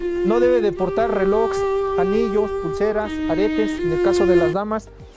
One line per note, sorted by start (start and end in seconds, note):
0.00 0.76 F4
0.76 3.04 G4
3.04 3.78 D#4
3.78 4.53 F4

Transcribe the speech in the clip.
no debe de portar relojes, anillos, pulseras, aretes, en el caso de las damas.